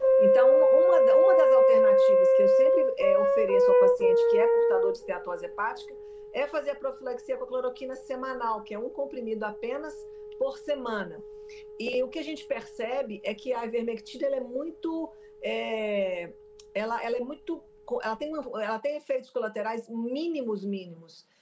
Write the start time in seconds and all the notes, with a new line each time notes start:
0.00 C5
2.99 C#5
3.48 B4
4.00 A#4
4.99 G#4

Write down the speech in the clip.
Então, uma, uma das alternativas que eu sempre é, ofereço ao paciente que é portador de esteatose hepática é fazer a profilaxia com a cloroquina semanal, que é um comprimido apenas por semana. E o que a gente percebe é que a ivermectina ela é muito. É, ela, ela é muito. Ela tem, ela tem efeitos colaterais mínimos, mínimos.